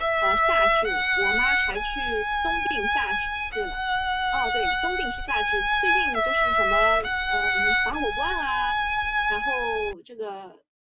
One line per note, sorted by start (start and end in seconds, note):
0.00 0.84 E5
0.84 1.72 F#5
1.74 3.51 G#5
3.51 5.28 F#5
5.28 6.14 G#5
6.14 7.02 E5
7.03 7.92 F#5
7.93 9.92 G#5